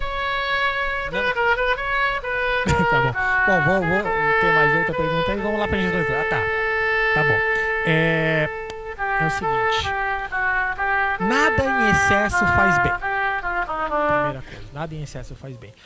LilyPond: \new Staff \with { instrumentName = "oboe" } { \time 4/4 \tempo 4 = 134 cis''2~ cis''8 b'8 ais'8 b'8 | cis''4 b'4 ais'4 fis'4~ | fis'8 gis'8 a'2 b'4 | a'1~ |
a'1 | g'4 a'4 g'4 fis'4 | g'4 a'4 g'4. f'8~ | f'4 g'4 f'8 dis'8 d'4 | }